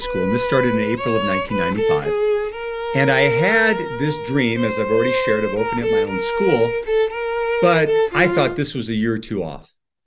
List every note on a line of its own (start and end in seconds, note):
0.00 0.96 B4
0.96 1.47 C#5
1.49 1.74 B4
1.76 2.02 A4
2.04 2.51 G#4
2.51 4.54 A#4
4.54 5.56 C5
5.56 5.81 A#4
5.82 6.07 A4
6.07 6.83 A#4
6.86 7.10 A4
7.10 7.85 A#4
7.85 8.11 A4
8.11 8.62 F4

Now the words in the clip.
school, and this started in April of 1995. And I had this dream, as I've already shared, of opening up my own school, but I thought this was a year or two off.